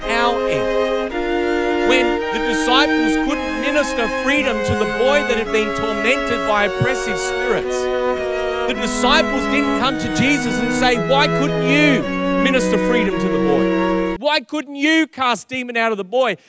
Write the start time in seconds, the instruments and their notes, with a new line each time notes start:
0.00 cello C4, viola G#4, violin C5 D#5
1.09 cello D4, viola F4, violin A#4 F5
2.18 cello D#4, viola D#4, violin G5
3.25 cello C4, violin C5 G#5
4.36 cello G#3, viola G#4, violin F#5
5.45 cello C#4, violin C#5 E5
6.54 cello A#3, viola F#4, violin F#5
7.62 cello B3, violin B4 D#5
8.17 cello A#3
8.73 cello G#3, viola B3, violin E5
9.29 viola C#4
9.83 cello D#3, viola D#4, violin F#5
10.37 viola B3
10.92 cello E3, viola G#4, violin E5
11.46 violin D#5
12.00 cello F#3, viola C#4, violin C#5
12.54 viola D#4, violin B4
13.09 viola E4, violin A#4 C#5